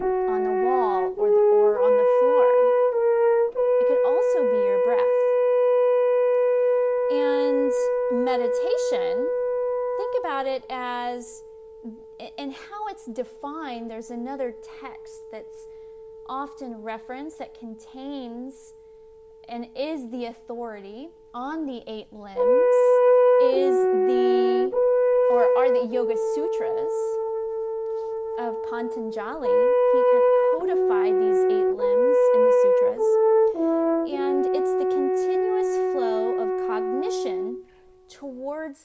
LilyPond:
\new Staff \with { instrumentName = "horn" } { \time 4/4 \tempo 4 = 51 fis'4 gis'8 b'4 ais'8 b'4~ | b'1~ | b'4 a'2.~ | a'1~ |
a'2. b'4 | fis'4 b'4 a'2~ | a'4 b'4 fis'4 b'4 | a'8 e'8 fis'2. | }